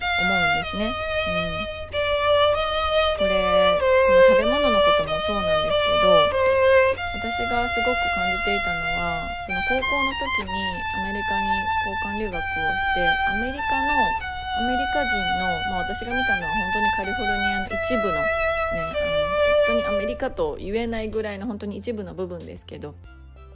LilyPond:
\new Staff \with { instrumentName = "violin" } { \time 4/4 \tempo 4 = 95 f''4 dis''2 d''4 | dis''4 d''4 c''4 d''4 | dis''4 d''4 c''4 f''4~ | f''2. g''8 c'''8 |
ais''16 c'''16 ais''8 a''2~ a''8 g''8~ | g''4. a''4 fis''4.~ | fis''4. g''8 a''4 fis''4 | e''2 d''2 | }